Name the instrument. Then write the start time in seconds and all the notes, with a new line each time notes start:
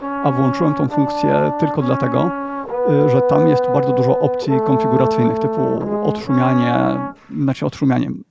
trombone
0.00 C#4
0.88 D4
1.78 C#4
2.70 B3
4.46 A3
5.82 G#3
6.25 C#4